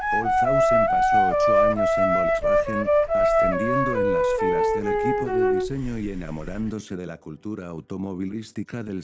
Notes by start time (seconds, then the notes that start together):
0.00 G#5
0.22 F#5
0.44 E5
0.87 F#5
1.31 D5
1.75 E5
2.41 D5
2.64 C#5
2.84 D5
3.08 E5
3.51 C#5
3.94 B4
4.38 A4
4.82 G#4
5.25 F#4